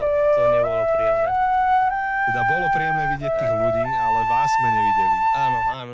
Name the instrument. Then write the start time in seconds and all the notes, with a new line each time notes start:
flute
0.00 D5
0.62 E5
1.26 F#5
1.89 G5
3.21 E5
3.84 A5